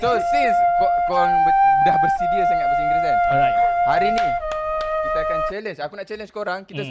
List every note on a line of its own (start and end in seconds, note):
0.00 1.10 F5
1.10 2.18 G5
2.18 4.39 F5
4.39 5.51 D#5